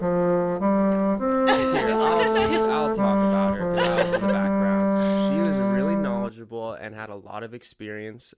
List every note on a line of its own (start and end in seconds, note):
0.00 0.59 F3
0.59 1.18 G3
1.18 1.78 C4
1.79 2.96 A3
2.96 3.56 G3
3.58 4.18 F3
4.19 6.29 G3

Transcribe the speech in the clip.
No, I don't. Here, I'll, I'll talk about her because I was in the background. She was really knowledgeable and had a lot of experience.